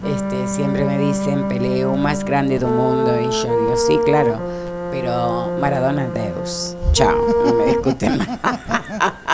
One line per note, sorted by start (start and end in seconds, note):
0.02 2.62 G3
2.62 3.47 A3
3.47 4.34 A#3
4.36 6.95 F3
6.95 7.82 A#3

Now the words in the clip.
Este, siempre me dicen Peleo más grande del mundo y yo digo, sí, claro, pero Maradona Deus. Chao, no me discuten más.